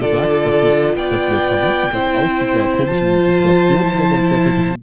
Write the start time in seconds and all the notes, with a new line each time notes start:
0.00 D3 F4 A4 D5
0.95 B3 D5 G5
1.92 C4 E4 C5
2.86 F3 F4 A5
3.80 E4